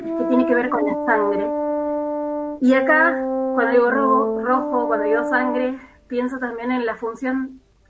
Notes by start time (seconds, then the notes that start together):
0.00 E4
0.61 D4
2.64 C4
3.85 A3
4.47 D4